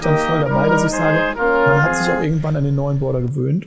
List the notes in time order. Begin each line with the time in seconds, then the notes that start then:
0.00 D#3 A#3 G4 D#5
0.44 G3 D#4 A#4
0.90 G#3 G#4 C5
1.34 A#3 C#4 F4 A#4
1.81 F3 C4 G#4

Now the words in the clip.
dann voll dabei, dass ich sage, man hat sich auch irgendwann an den neuen Border gewöhnt